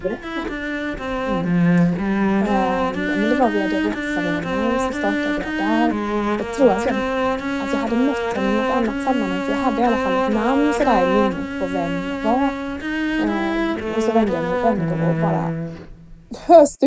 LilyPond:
\new Staff \with { instrumentName = "cello" } { \time 4/4 \tempo 4 = 122 f'8 e'8 d'4 c'4 f4 | g4 c'4 d'4 dis'4 | d'4 c'4 d'4 dis'4 | gis4 ais4 c'4 cis'4 |
ais4 c'4 cis'2 | c'4 ais4 c'4 cis'4~ | cis'2 dis'4 e'4 | a4 b4 e2 | }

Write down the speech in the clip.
berätta det. Mm. Eh, men det var via diabetessamordnaren så startade jag där. Jag tror att jag, mm. att jag hade mött henne i något annat sammanhang för jag hade i alla fall ett namn sådär i minnet på vem det var. Eh, och så vände jag mig till henne då och bara öste